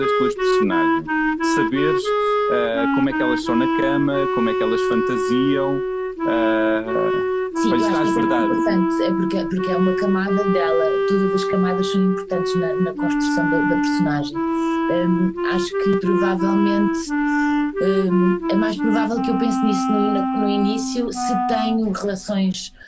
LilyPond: \new Staff \with { instrumentName = "clarinet" } { \time 4/4 \tempo 4 = 88 gis'8 fis'8 e'8 dis'8 e'8 fis'8 gis'4 | cis'8 dis'8 e'4 fis'2~ | fis'4 e'4 fis'4 e'4~ | e'2 fis'4 g'4~ |
g'2 fis'4 d'4~ | d'4 e'4. f'8 g'8 f'8 | e'4 d'4 g'8 f'8 e'8 d'8 | c'2. b4 | }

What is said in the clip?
as tuas personagens. Saberes uh, como é que elas são na cama, como é que elas fantasiam. Uh, Sim, acho que verdade. é importante, é porque, porque é uma camada dela, todas as camadas são importantes na, na construção da, da personagem. Um, acho que provavelmente um, é mais provável que eu pense nisso no, no, no início se tenho relações